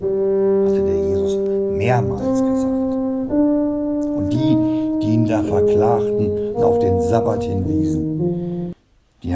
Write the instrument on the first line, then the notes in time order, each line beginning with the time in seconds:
tuba
0.00 G3
2.19 C4
3.29 D4
4.34 D#4
5.46 G#3
6.54 A#3
7.64 D#3
8.18 F3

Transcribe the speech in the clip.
hatte der Jesus mehrmals gesagt. Und die, die ihn da verklagten und auf den Sabbat hinwiesen, die